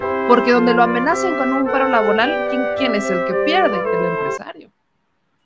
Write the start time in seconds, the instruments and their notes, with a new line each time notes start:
0.00 tuba C4, trombone E4, horn G4, trumpet C5
0.53 tuba F3, trombone F4, horn A4
0.82 horn B4, trumpet D5
1.08 tuba C4, trombone G4, horn C5, trumpet E5
1.65 tuba B3, trombone A4, trumpet F#5
1.90 tuba A3
2.20 tuba B3, trombone G4, horn D5, trumpet G5
2.48 trumpet F#5
2.76 tuba C4, trumpet E5
3.02 horn C5
3.30 tuba G3, trumpet D5
3.58 horn B4
3.71 trombone F4
3.83 tuba A3, trombone E4, trumpet C5
4.15 horn A4
4.24 horn G4